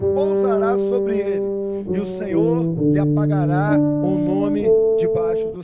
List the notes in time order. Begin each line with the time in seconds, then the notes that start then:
0.00 G3
1.87 F#3
2.30 E3
2.77 D3
3.67 D4
4.62 A3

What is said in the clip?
pousará sobre ele, e o Senhor lhe apagará o nome debaixo do